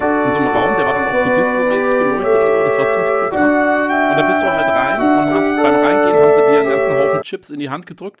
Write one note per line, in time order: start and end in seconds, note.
0.00 0.54 D4
0.00 1.65 F#4
0.00 1.09 A4
0.00 2.22 D5
0.56 1.11 C#4
1.11 2.22 B3
1.11 2.19 B4
1.70 3.30 G4
2.19 3.33 A3
2.19 3.30 C#5
2.19 3.34 E5
3.30 4.41 D4
3.30 4.41 F#4
3.30 3.87 D5
3.30 3.88 F#5
3.88 5.56 E5
3.88 4.99 G5
4.41 4.97 C#4
4.41 4.97 E4
4.97 6.10 D4
4.97 5.25 F#4
4.97 6.10 F#5
5.30 5.56 G4
5.56 6.64 A4
5.56 6.64 D5
6.12 7.22 A3
6.12 7.22 E5
6.64 7.19 G4
6.64 7.20 C#5